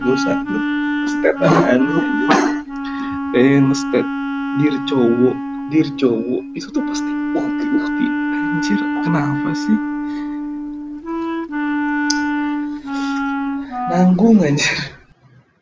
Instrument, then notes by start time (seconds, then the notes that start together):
clarinet
0.00 C#4
0.44 D4
1.32 C#4
1.75 D4
2.65 C#4
6.71 D4
11.02 E4
11.48 D4
12.81 C#4
13.67 B3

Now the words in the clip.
Gak usah ngestetan anjir. Kayak ngestet dir cowok dir cowok itu tuh pasti ukti ukti. Anjir kenapa sih? Nanggung anjir